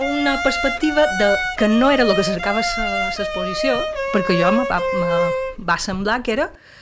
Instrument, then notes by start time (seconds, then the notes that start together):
violin
0.00 F5
0.81 F#5
1.57 D#5
2.38 F5
3.16 D#5
3.95 C#5
4.76 C5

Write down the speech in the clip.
una perspectiva de que no era el que cercava l'exposició, perquè jo me va, me va semblar que era